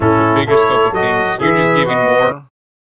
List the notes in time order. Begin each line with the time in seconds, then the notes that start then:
0.00 A2 C#4 E4 A4
0.45 A3 E4 A4 C#5
0.91 F#3 F#4 D#5
1.39 E3 G#4 B4 E5
1.85 B3 F#4 D#5